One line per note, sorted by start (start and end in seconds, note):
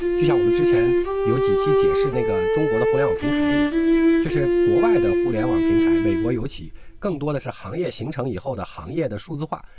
0.00 1.05 F4
1.05 2.12 G4
2.12 3.19 A4
3.21 3.71 D4
3.71 4.25 E4
4.29 5.34 F4
5.34 6.41 E4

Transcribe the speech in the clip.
就像我们之前有几期解释那个中国的互联网平台一样。就是国外的互联网平台，美国尤其更多的是行业形成以后的行业的数字化，